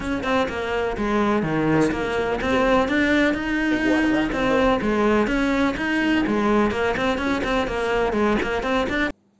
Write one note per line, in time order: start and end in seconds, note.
0.00 0.23 C#4
0.23 0.47 C4
0.48 0.96 A#3
0.97 1.42 G#3
1.42 1.90 D#3
1.91 2.39 A#3
2.41 2.88 C4
2.88 3.34 D4
3.34 4.30 D#4
4.32 4.80 C4
4.81 5.27 G#3
5.27 5.75 C#4
5.76 6.24 D#4
6.26 6.71 G#3
6.71 6.95 A#3
6.96 7.18 C4
7.18 7.42 C#4
7.44 7.67 C4
7.67 8.13 A#3
8.13 8.37 G#3
8.42 8.62 A#3
8.62 8.86 C4
8.89 9.11 D4